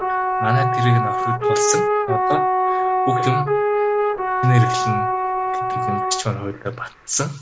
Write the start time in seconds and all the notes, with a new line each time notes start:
0.00 F#4
1.40 G#4
2.07 F#4
3.46 G#4
4.17 F#4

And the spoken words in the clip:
манай тэрийг нь орхигдуулсан. Одоо бүх юм эхлэн гэдэг юм төчмөр хуулиар батсан.